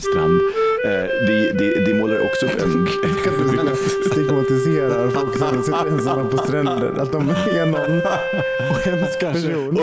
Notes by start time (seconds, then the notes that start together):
0.03 G4
0.53 A4
0.78 B4
1.05 C5
1.54 B4
2.05 C5
2.59 G4
7.25 D5
7.72 C5